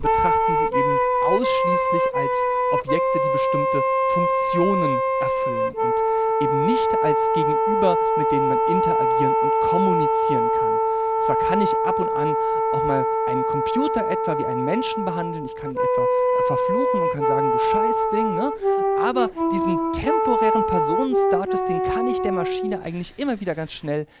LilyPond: \new Staff \with { instrumentName = "saxophone" } { \time 4/4 \tempo 4 = 84 a'4 b'4 c''4 b'4 | c''1 | a'1~ | a'1~ |
a'1~ | a'2 b'2 | a'2 g'8. fis'16 e'4 | a'4. g'8 fis'2 | }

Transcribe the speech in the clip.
betrachten sie eben ausschließlich als Objekte, die bestimmte Funktionen erfüllen und eben nicht als Gegenüber, mit denen man interagieren und kommunizieren kann. Zwar kann ich ab und an auch mal einen Computer etwa wie einen Menschen behandeln, ich kann ihn etwa äh, verfluchen und kann sagen, du Scheißding, ne? aber diesen temporären Personenstatus, den kann ich der Maschine eigentlich immer wieder ganz schnell